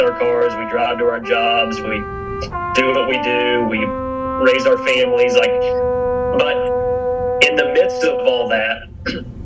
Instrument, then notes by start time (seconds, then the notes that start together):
trombone
0.00 E4
1.22 G4
2.51 F4
3.10 D4
3.75 C4
5.00 B3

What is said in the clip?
our cars we drive to our jobs we do what we do we raise our families like but in the midst of all that